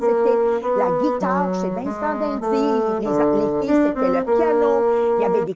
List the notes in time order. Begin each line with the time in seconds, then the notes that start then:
0.00 A#3
0.61 B3
1.20 F#3
1.85 G#3
2.40 A3
3.03 D3
3.66 D4
3.94 C4
4.25 A#3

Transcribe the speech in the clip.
c'était la guitare chez Vincent Dindy. Les, les filles, c'était le piano. Il y avait des